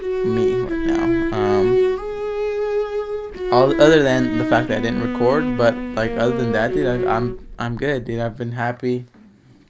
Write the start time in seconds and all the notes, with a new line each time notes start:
0.00 F#4
0.67 E4
1.33 F#4
1.97 G#4
3.35 F#4
3.67 E4
4.05 D#4
4.68 B3
6.03 A#3
6.67 F#3